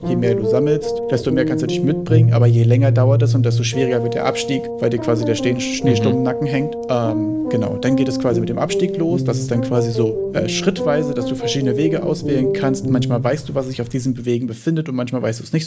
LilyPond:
\new Staff \with { instrumentName = "tuba" } { \time 4/4 \tempo 4 = 145 f8 g8 a4 ais4 dis4 | f4 ais,2.~ | ais,4 ais2. | dis'8 d'8 c'4 ais2~ |
ais4 dis'4 b4 c'4 | f4 g4 c4 c'8 ais8 | a8 g8 f4 b4 c'8 ais8 | gis8 g8 f8 d8 g4 c4 | }